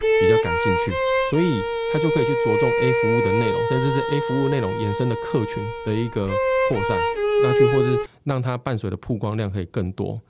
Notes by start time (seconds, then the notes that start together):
0.01 A4
0.43 A#4
0.90 C5
1.32 A#4
6.27 C5
6.74 A#4
7.15 G#4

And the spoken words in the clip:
比较感兴趣，所以。他就可以去着重 A 服务的内容，甚至是 A 服务内容延伸的客群的一个扩散，那去或是让它伴随的曝光量可以更多。